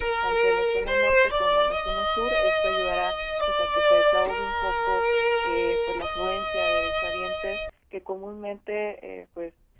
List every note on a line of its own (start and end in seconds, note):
0.00 0.84 A#4
0.86 1.29 C5
1.31 1.71 D5
1.71 3.40 D#5
3.40 4.26 D5
4.28 6.00 A#4
6.01 7.69 D#5